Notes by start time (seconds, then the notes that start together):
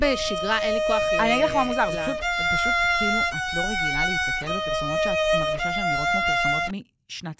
0.02 D#5
2.21 F5
3.31 F#5
4.46 D#5
5.58 F5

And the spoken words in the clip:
בשגרה אין לי כוח ל... אני אגיד לך מה מוזר, זה ל- פשוט, פשוט כאילו, את לא רגילה להיתקל בפרסומות שאת מרגישה שהן נראות כמו פרסומות משנת